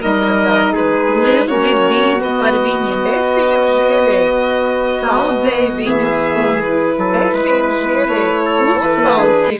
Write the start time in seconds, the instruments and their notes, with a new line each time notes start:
0.00 bassoon G3, saxophone D#4, trumpet A#4, violin D#5
0.72 bassoon G#3, trumpet G#4, violin B4
1.46 bassoon A#3, saxophone C#4, trumpet F#4, violin C#5
2.18 saxophone B3, bassoon B3, violin D#5
5.15 bassoon B2
5.85 bassoon E3, trumpet G#4, violin E5
6.63 saxophone E4, violin B4
6.97 bassoon F#3, trumpet A4
7.32 bassoon G#3, trumpet B4
8.07 bassoon A3, violin C#5
8.45 trumpet A4
8.81 bassoon E3, violin B4
9.13 saxophone D4, trumpet G#4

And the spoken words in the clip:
izradzātī. lūdzit Dievu par viņiem, Esi jums žēlīgs, saudzēj viņus kungs, esi jums žēlīgs, uzklausi